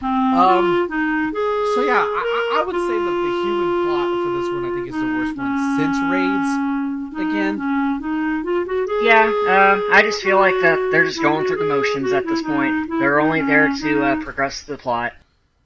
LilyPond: \new Staff \with { instrumentName = "clarinet" } { \time 4/4 \tempo 4 = 135 c'4 f'4 dis'4 gis'4~ | gis'4 ais'4 f'2~ | f'2. dis'4 | cis'1 |
dis'4 cis'4 dis'4 f'8 fis'8 | gis'2. fis'4~ | fis'4 e'8 fis'8 gis'4 fis'8 e'8 | dis'4 e'8 dis'8 cis'4 dis'4 | }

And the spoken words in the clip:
Um, so yeah, I, I would say the the human plot for this one I think is the worst one since Raids. Again, Yeah, uh, I just feel like that they're just going through the motions at this point. They're only there to uh, progress the plot.